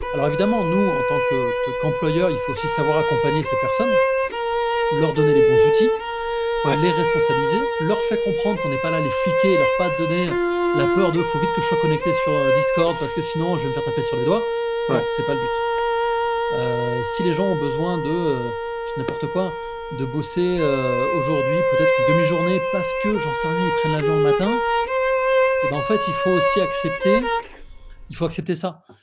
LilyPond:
\new Staff \with { instrumentName = "violin" } { \time 4/4 \tempo 4 = 70 b'2. ais'4 | c''4 ais'4 a'4 ais'4~ | ais'2 c''2 | f'4 ais'4 c''4 ais'4~ |
ais'1~ | ais'1 | c''2. ais'4 | gis'8 ais'8 c''4 cis''4. c''16 ais'16 | }